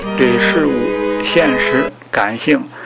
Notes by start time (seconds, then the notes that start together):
0.00 G3 A#3 A#4 D#5
0.64 G#3 D#4 G#4 B4
1.27 G#4 B4 D#5
1.62 E5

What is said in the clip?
对事物、现实、感性